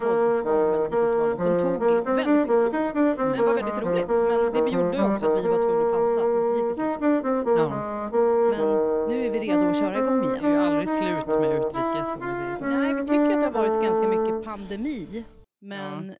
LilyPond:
\new Staff \with { instrumentName = "bassoon" } { \time 4/4 \tempo 4 = 133 ais4 dis4 ais4 f4 | ais8 c'8 d'8 ais8 dis'8 d'8 c'8 ais8 | gis8 f8 ais4 dis8 f8 g8 dis8 | ais2. dis'8 d'8 |
c'8 ais8 gis4 ais4 dis4~ | dis4 d'4 c'4 d'4 | dis'4 dis4 e'4 f'4 | cis'4 d'4 a2 | }